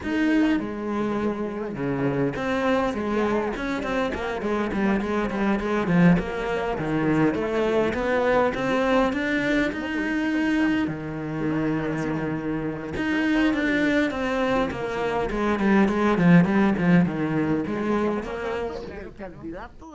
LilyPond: \new Staff \with { instrumentName = "cello" } { \time 4/4 \tempo 4 = 102 dis'4 gis2 cis4 | c'4 gis4 cis'8 c'8 ais8 gis8 | g8 gis8 g8 gis8 f8 ais4 dis8~ | dis8 a4 b4 c'4 d'8~ |
d'8 dis'2 dis4.~ | dis2 dis'4 d'4 | c'4 ais4 gis8 g8 gis8 f8 | g8 f8 dis4 gis4 ais4 | }